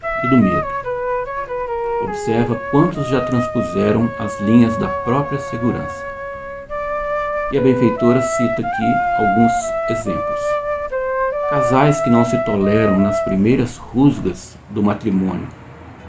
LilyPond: \new Staff \with { instrumentName = "flute" } { \time 4/4 \tempo 4 = 143 e''4 dis''8 cis''8 b'4 cis''8 b'8 | ais'4 gis'4 cis''4 dis''4~ | dis''4. cis''2~ cis''8~ | cis''1 |
d''2 b'4 e''4~ | e''8 f''16 g''16 f''2 e''4 | d''2 c''4 d''4 | e''2 dis''4 e''4 | }